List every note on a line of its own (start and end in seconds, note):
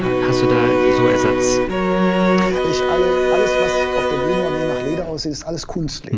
0.00 1.67 B2
0.00 1.69 D#4
0.00 1.67 F#4
0.00 1.69 B4
1.67 2.51 F#3
1.67 5.02 F#4
1.67 2.51 A#4
1.67 2.53 C#5
2.51 5.01 B3
2.51 5.01 B4
2.51 5.03 D#5